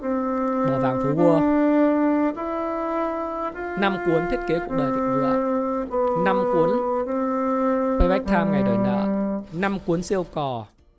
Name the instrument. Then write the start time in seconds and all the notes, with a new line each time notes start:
bassoon
0.00 C4
1.16 D4
2.35 E4
3.53 F4
4.68 C4
5.90 B3
7.05 C4
8.24 G3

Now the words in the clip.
bò vàng phố vua. 5 cuốn thiết kế cuộc đời thịnh vượng. 5 cuốn Payback Time ngày đời nợ. 5 cuốn siêu cò.